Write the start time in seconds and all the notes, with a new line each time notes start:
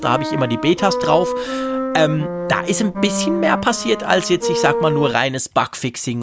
0.00 D#4
0.76 B3
1.45 C4
2.18 F3
2.94 G3
3.66 G#3
4.40 A#3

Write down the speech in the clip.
Da habe ich immer die Betas drauf. Ähm, da ist ein bisschen mehr passiert als jetzt, ich sag mal, nur reines Bugfixing